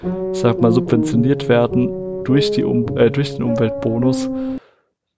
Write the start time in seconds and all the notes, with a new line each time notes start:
0.03 F#3
0.57 F3
0.87 D#3
1.11 C#3
1.70 F#3
2.27 G#3
2.85 C#3
3.44 C#4
3.99 C4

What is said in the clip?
sag mal, subventioniert werden durch die, um äh, durch den Umweltbonus,